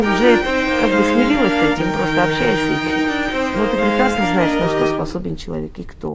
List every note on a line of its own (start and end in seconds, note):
0.00 0.22 D#4
0.00 0.22 G4
0.00 0.43 A#4
0.00 0.89 G5
0.22 0.44 D4
0.22 0.44 F4
0.43 0.67 C4
0.43 1.35 D#4
0.43 1.30 C5
0.67 0.89 A#3
0.90 1.33 G#3
0.90 1.77 F5
1.34 1.76 A#3
1.34 1.77 D4
1.34 3.31 A#4
1.76 2.86 D#3
1.76 4.18 D#4
1.76 3.74 G5
2.89 3.08 D#4
3.08 3.30 D4
3.32 3.53 C4
3.32 4.18 C5
3.53 3.74 A#3
3.74 4.18 G#3
3.74 4.39 F5
4.18 4.62 A#3
4.18 4.62 D4
4.18 5.06 A#4
4.39 5.05 D#5
4.62 5.08 D#3
4.62 5.06 G4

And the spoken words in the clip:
уже как бы смирилась с этим, просто общаешься и все. Но ты прекрасно знаешь, на что способен человек и кто